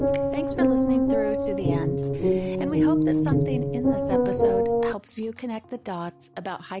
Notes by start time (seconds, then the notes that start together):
0.00 C#4
0.58 C4
1.07 C#4
1.64 C#3
2.21 F#3
2.72 D#3
3.31 C#3
3.84 C#4
4.10 B3
4.39 A#3